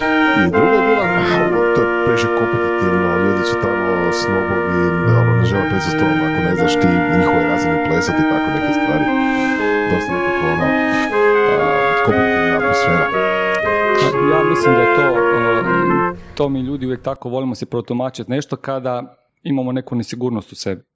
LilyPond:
<<
  \new Staff \with { instrumentName = "trumpet" } { \time 4/4 \tempo 4 = 119 g''4 f''4. dis''8 d''4~ | d''1~ | d''2. g''4~ | g''4 f''2. |
g''2. gis''4~ | gis''2~ gis''8 fis''8 f''4 | fis''4 f''4 dis''2 | cis''4 f''4 cis''4 c''4 | }
  \new Staff \with { instrumentName = "trumpet" } { \time 4/4 ais'4 c''4 ais'8 a'8 ais'4~ | ais'1~ | ais'1~ | ais'1~ |
ais'2 c''2 | cis''4 dis''4 c''4 cis''4 | dis''4 cis''2 c''4 | gis'4 c''4 ais'4. a'8 | }
  \new Staff \with { instrumentName = "clarinet" } { \time 4/4 dis'4 c'4 f'2~ | f'1~ | f'2. dis'4~ | dis'4 d'2. |
dis'1 | f'4 dis'4 gis'2~ | gis'2 ais'4 gis'8 fis'8 | f'1 | }
  \new Staff \with { instrumentName = "tuba" } { \time 4/4 dis'8 cis'8 a4 f4 ais4~ | ais1~ | ais2 ais,4 dis4~ | dis4 ais2. |
dis'4 d'4 c'4 gis4 | cis'4 c'4 gis4 cis'4 | c'4 cis'4 fis4 gis4 | cis4 a4 ais4 f4 | }
>>